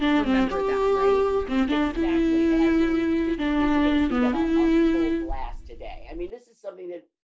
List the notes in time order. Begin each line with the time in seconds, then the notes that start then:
0.00 D4
0.24 C4
0.50 G4
1.48 C4
1.68 D4
1.95 E4
3.38 D4
4.10 B3
4.34 E4